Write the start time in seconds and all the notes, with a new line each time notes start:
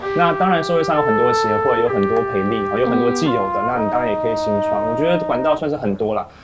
0.01 G4
0.95 A4
1.87 G4
3.26 F4
3.76 D#4